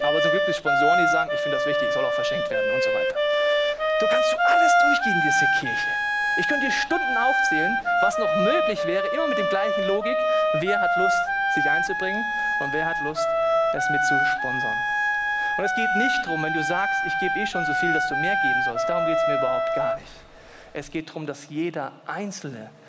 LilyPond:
\new Staff \with { instrumentName = "clarinet" } { \time 4/4 \tempo 4 = 96 d''4 f''4 d''2 | c''4 d''4 dis''4 f''4 | g''4 gis''2 g''4~ | g''8 f''8 dis''4 d''2 |
dis''4 f''4 g''4 gis''4~ | gis''4 e''4 fis''4 gis''4~ | gis''4 fis''4 g''2 | fis''4 g''4 e''2 | }